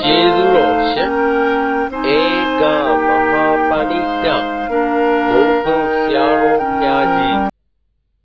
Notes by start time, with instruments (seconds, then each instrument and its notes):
0.00 bassoon A3, clarinet F4, oboe C5, flute F5
0.48 clarinet D#4
0.94 bassoon A#3, clarinet C#4, oboe A#4, flute G5
1.89 bassoon C4, clarinet D#4, oboe C5, flute G#5
2.83 bassoon A#3, oboe G4, flute G5
3.75 bassoon G#3, oboe C5, flute F5
4.67 bassoon A#3, clarinet D4, oboe A#4
5.63 bassoon D#3, clarinet D#4, flute G5
6.12 oboe G#4, flute F5
6.57 clarinet C#4, oboe A#4, flute G5
7.02 bassoon F3
7.30 bassoon G3